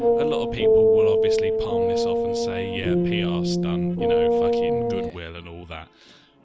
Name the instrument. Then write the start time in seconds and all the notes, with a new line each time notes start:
tuba
0.00 A#3
0.59 A3
1.69 A#3
2.84 F3
3.99 A#3